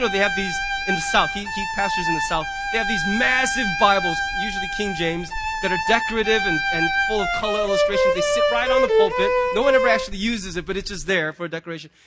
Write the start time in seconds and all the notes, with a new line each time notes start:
0.00 G5
1.45 A5
2.40 G5
5.30 A5
6.22 G5
7.18 F5
7.42 D#5
7.67 D5
7.92 C5
8.15 D5
8.64 C5
8.88 A4
9.10 B4
9.60 C5